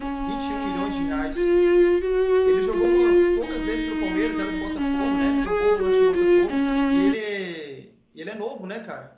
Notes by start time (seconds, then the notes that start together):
0.00 C#4
1.35 F4
2.01 F#4
2.73 F4
3.42 D#4
4.77 C#4
5.45 G#4
5.79 F#4
6.14 F4
6.49 C#4